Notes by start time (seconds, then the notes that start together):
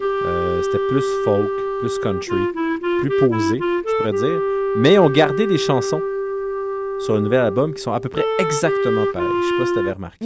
0.00 G4
2.27 F4
2.53 E4
2.80 F4
3.07 G4
3.29 E4
3.58 F4
3.83 A4
4.08 G4
8.14 A4
8.63 G4
9.16 F4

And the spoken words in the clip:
euh, c'était plus folk, plus country, plus posé, je pourrais dire. Mais ils ont gardé des chansons sur le nouvel album qui sont à peu près exactement pareilles. Je sais pas si tu avais remarqué.